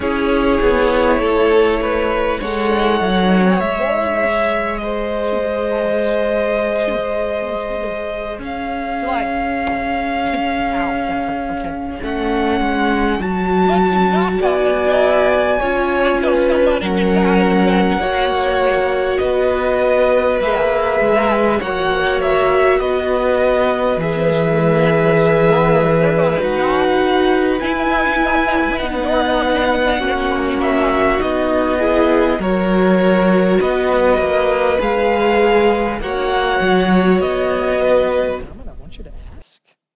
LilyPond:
<<
  \new Staff \with { instrumentName = "violin" } { \time 4/4 \tempo 4 = 50 cis''2 fis''4 e''4 | dis''2. f''4~ | f''2 fis''4 a''4 | gis''2 fis''2 |
dis''4 e''4 fis''8 e''8 dis''4 | e''2 fis''4 gis''4 | fis''4. e''8 dis''4 cis''4 | dis''4 f''4 fis''4 dis''4 | }
  \new Staff \with { instrumentName = "violin" } { \time 4/4 gis'4 a'8 b'8 cis''2 | c''2. cis''4~ | cis''1 | d''4 cis''8 b'8 ais'4 cis''4 |
b'2 cis''4 b'4~ | b'1~ | b'4 fis'4. gis'8 ais'4 | b'2 cis''4. b'8 | }
  \new Staff \with { instrumentName = "viola" } { \time 4/4 e'2 a'4 gis'4~ | gis'1~ | gis'2 cis'4 fis'4~ | fis'4 f'4 cis'4 fis'4~ |
fis'4 gis'4 fis'2 | gis'2 fis'4 e'4 | dis'4 cis'4 dis'8 e'8 fis'4~ | fis'4 gis'4 fis'2 | }
  \new Staff \with { instrumentName = "cello" } { \time 4/4 cis'8 b8 a4 gis8 fis8 gis4~ | gis2. cis'4~ | cis'2 a8 gis8 fis4 | b4 cis'4 fis4 ais4 |
b4 ais8 gis8 ais4 b4 | e2 dis'4 e'4 | b4 ais4 b4 fis4 | b8 ais8 gis4 ais8 fis8 b4 | }
>>